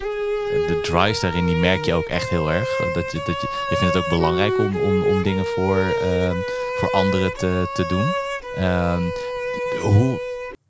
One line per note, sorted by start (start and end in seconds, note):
0.00 1.03 G#4
1.03 2.09 A#4
2.11 3.14 C5
3.14 4.18 C#5
4.18 4.71 F#4
4.73 5.25 G#4
5.26 6.29 A#4
6.29 7.34 B4
7.36 8.41 C#5
8.42 10.52 B4